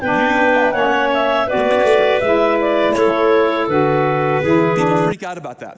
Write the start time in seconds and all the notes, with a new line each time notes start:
0.00 B3 D4 B4 G5
0.71 A#3 C#4 C#5 F#5
1.13 E5
1.47 B3 F#4 B4 D5
1.83 A3
2.20 G#3 E4 E5
2.61 D5
2.93 A3 A4 C#5
3.67 D3 F#4 B4
4.41 E3 E4 G#4
4.76 D4